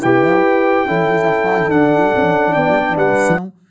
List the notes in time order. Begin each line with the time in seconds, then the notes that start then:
0.00 E4 G4 B4 G5
0.84 C#4 E4 A4
1.70 D4 F#5
2.15 C#4
2.53 B3 D5 G5
2.96 G3 B4 F#5